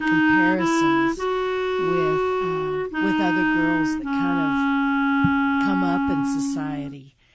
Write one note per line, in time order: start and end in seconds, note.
0.00 0.56 D#4
0.56 1.14 E4
1.16 2.90 F#4
2.90 4.01 D#4
4.01 6.89 C#4